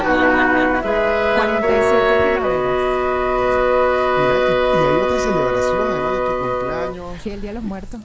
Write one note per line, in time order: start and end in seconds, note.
0.00 0.83 B2
0.00 0.79 D#4
0.00 0.82 F#4
0.00 0.81 B4
0.81 1.61 G#3
0.81 1.62 G#4
0.81 1.61 B4
0.81 2.39 E5
1.61 2.40 A#3
1.61 6.96 F#4
1.61 2.40 C#5
2.40 6.94 B3
2.40 6.96 B4
2.40 6.94 D#5